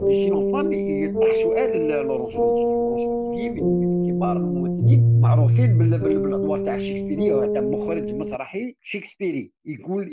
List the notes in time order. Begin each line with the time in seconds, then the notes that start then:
0.00 G3
1.13 A3
2.35 A#3
3.61 F3
4.80 A#2
6.00 G3
7.16 G#3